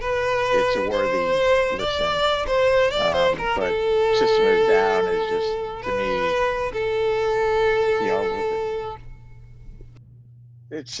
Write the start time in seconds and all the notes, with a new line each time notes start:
0.00 B4
0.91 C5
1.78 D5
2.46 C5
2.90 D5
3.13 C5
3.38 A#4
3.60 A4
5.82 B4
6.72 A4